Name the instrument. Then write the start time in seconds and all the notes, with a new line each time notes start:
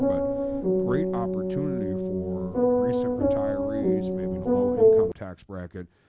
tuba
0.00 C#4
0.62 F#3
2.55 B3
3.20 C#4
3.82 F#3
4.45 B3
4.77 A3